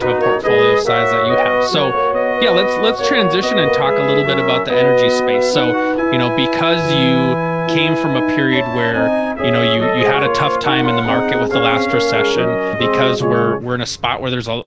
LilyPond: <<
  \new Staff \with { instrumentName = "trumpet" } { \time 4/4 \tempo 4 = 141 b'8 cis''8 dis''4 e''4 dis''4 | cis''4 dis''2 cis''4 | dis''4 e''2 dis''4~ | dis''8 e''8 fis''4 gis''2~ |
gis''1 | a''4 gis''4 e''4 dis''4 | cis''4 fis''2 f''4~ | f''4 dis''2 cis''4 | }
  \new Staff \with { instrumentName = "horn" } { \time 4/4 fis'4 b'4 cis''4. b'8 | ais'8 cis''4 b'4. cis''4 | b'2 ais'4 fis'4~ | fis'4 b'2.~ |
b'1 | cis''4 dis''4 cis''4. c''8 | cis''8 c''8 ais'4 gis'2 | ais'2 gis'8 fis'8 f'4 | }
  \new Staff \with { instrumentName = "trombone" } { \time 4/4 dis'4 gis'4 fis'2~ | fis'1~ | fis'4 gis'4 cis'4 b4~ | b4. fis'8 e'2~ |
e'1~ | e'4 dis'4 gis'4 a'8 gis'16 fis'16 | f'4 fis'8 f'8 dis'4 cis'4~ | cis'2 c'4 gis4 | }
  \new Staff \with { instrumentName = "tuba" } { \time 4/4 b8 ais8 gis4 ais4 b4 | fis8 ais8 b2 ais4 | b8 ais8 gis4 fis4 b4~ | b4 dis'4 e'2 |
e2 e'4 dis'4 | cis'4 c'4 cis'4 fis8 gis8 | ais4 dis'8 cis'8 c'4 cis'8 c'8 | ais8 gis8 fis4 gis4 cis4 | }
>>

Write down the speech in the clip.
to a portfolio size that you have. So yeah, let's let's transition and talk a little bit about the energy space. So you know, because you came from a period where you know you you had a tough time in the market with the last recession because we're we're in a spot where there's a,